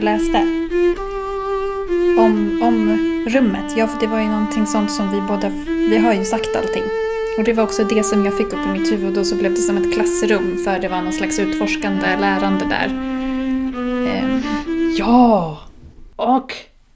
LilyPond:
\new Staff \with { instrumentName = "viola" } { \time 4/4 \tempo 4 = 127 e'4. f'8 g'2 | f'4 e'2 d'4~ | d'1 | e'4 a'2. |
g'2 d'8 e'8 f'4~ | f'2. dis'4~ | dis'4 d'2 c'4~ | c'4 b4 c'8 d'8 e'4 | }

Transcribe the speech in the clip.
läste. Om, om rummet, ja för det var ju någonting sånt som vi båda, vi har ju sagt allting. Och det var också det som jag fick upp i mitt huvud och då så blev det som ett klassrum för det var någon slags utforskande lärande där. Um. Ja! Och...